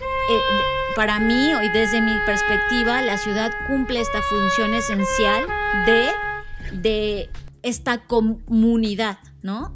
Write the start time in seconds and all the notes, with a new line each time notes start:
0.00 C5
1.00 G#4
3.96 C#5
4.97 C5
5.47 G#4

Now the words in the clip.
Eh, para mí, y desde mi perspectiva, la ciudad cumple esta función esencial de, de esta comunidad, ¿no?